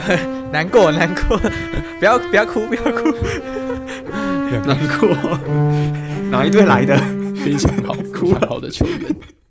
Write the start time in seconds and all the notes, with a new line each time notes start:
0.00 C4
0.69 D4
1.36 E4
2.05 F4
2.72 A#3
3.38 C4
4.10 C#4
4.75 D4
5.46 D3
6.14 G3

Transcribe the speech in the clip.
难过 难过，不要不要哭不要哭，两个难过，哪一队来的？非常好，非常好的球员，